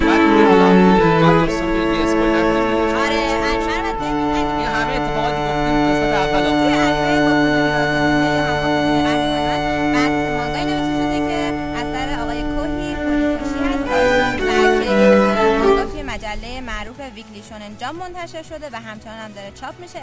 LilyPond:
<<
  \new Staff \with { instrumentName = "violin" } { \time 4/4 \tempo 4 = 121 a'2 b'4 cis''4~ | cis''1 | fis''1~ | fis''1~ |
fis''1~ | fis''1~ | fis''1 | g''4 fis''4 e''2 | }
  \new Staff \with { instrumentName = "violin" } { \time 4/4 e'4 fis'8 a'4 gis'8 a'4~ | a'1~ | a'1~ | a'1~ |
a'1~ | a'1~ | a'1 | b'4 fis'4 b'4 a'8 g'8 | }
  \new Staff \with { instrumentName = "viola" } { \time 4/4 cis'2 e'2~ | e'1 | d'1~ | d'1~ |
d'1~ | d'1~ | d'1~ | d'2. cis'4 | }
  \new Staff \with { instrumentName = "cello" } { \time 4/4 a8 gis8 fis4 e4 a4~ | a1 | d1~ | d1~ |
d1~ | d1~ | d2 d'4 cis'4 | b4 a4 g4 a4 | }
>>